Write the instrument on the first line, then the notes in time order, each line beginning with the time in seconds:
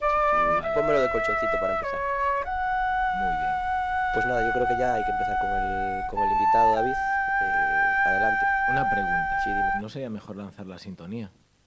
flute
0.00 D5
0.62 E5
1.82 C#5
2.44 F#5
6.14 A5
6.75 G5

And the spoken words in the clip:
Así, Pónmelo de colchoncito para empezar. Muy bien. Pues nada, yo creo que ya hay que empezar con el, con el invitado, David. Eh, adelante. Una pregunta. Sí, dime. ¿No sería mejor lanzar la sintonía?